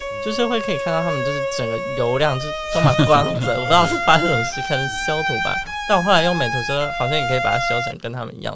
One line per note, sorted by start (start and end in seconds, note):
0.00 2.23 C#5
2.23 3.36 D#5
3.42 4.51 F5
4.51 5.64 G5
5.66 6.79 G#5
6.80 7.92 F5